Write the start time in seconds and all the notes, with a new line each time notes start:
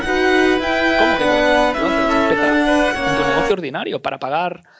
0.00 D#4 F#4 B4 F#5
0.58 E4 G5
1.17 B3 D4 F#5
1.73 C#4 E4 E5
2.08 A4
2.34 D4 F#5
2.66 B4
2.94 A#3 C#4 C#5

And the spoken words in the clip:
¿Cómo que te, no, te los has petado? En tu negocio ordinario, para pagar